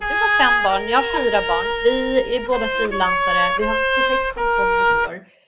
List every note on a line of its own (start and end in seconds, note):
0.00 0.68 G#4
0.68 2.49 A#4
2.51 2.87 C5
2.90 3.60 C#5
3.60 4.32 C5
4.36 5.08 A#4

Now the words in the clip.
Du har fem barn, jag har fyra barn. Vi är båda frilansare. Vi har projekt som kommer och går.